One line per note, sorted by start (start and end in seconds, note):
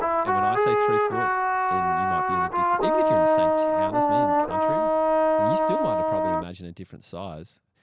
0.00 0.26 E4
0.26 0.54 F#4
0.54 1.10 G#4
1.10 2.51 F#4
2.52 2.80 F4
2.81 3.91 D#4
3.91 4.47 D4
4.48 6.44 D#4